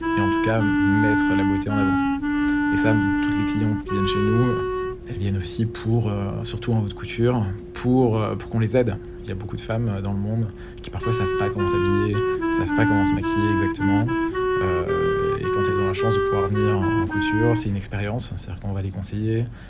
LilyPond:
\new Staff \with { instrumentName = "clarinet" } { \time 4/4 \tempo 4 = 109 e'4 d'2 cis'4 | d'2. fis'4~ | fis'4 f'2.~ | f'1~ |
f'1 | fis'4 f'4 fis'8 e'8 d'4 | e'4 d'8 e'8 fis'4 g'4 | fis'4 g'4 fis'8 e'8 dis'4 | }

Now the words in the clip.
et en tout cas mettre la beauté en avance. Et ça, toutes les clientes qui viennent chez nous, elles viennent aussi pour, euh, surtout en haute couture, pour, euh, pour qu'on les aide. Il y a beaucoup de femmes euh, dans le monde qui parfois savent pas comment s'habiller, savent pas comment se maquiller exactement. et quand elles ont la chance de pouvoir venir en couture, c'est une expérience. C'est-à-dire qu'on va les conseiller,